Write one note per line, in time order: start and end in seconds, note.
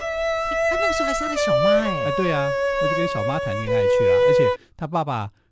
0.00 1.35 E5
1.35 1.81 D5
1.82 3.66 C#5
3.66 4.56 B4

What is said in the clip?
哎，他那个时候还是他的小妈哎。哎，对啊。他就跟小妈谈恋爱去了，而且他爸爸